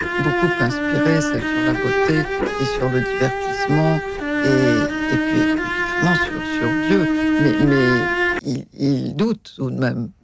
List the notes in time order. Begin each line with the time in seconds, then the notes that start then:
0.02 F4
0.68 D4
1.41 D#4
1.74 G4
2.10 F4
2.24 G4
2.46 G#4
2.80 G4
4.19 D4
4.89 D#4
5.57 F4
6.28 D#4
7.67 F4